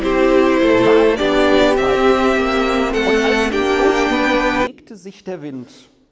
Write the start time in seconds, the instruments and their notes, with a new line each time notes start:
0.00 cello C4, viola E4, violin G4 C5
0.61 cello A3, violin A4
1.16 cello B3, viola D4, violin G4 D5
1.75 viola C4, cello C4, violin E5
2.35 cello A#3
2.91 cello A3, violin A4 F#5
3.50 cello A#3, viola D4, violin G4 G5
4.10 cello B3, violin B4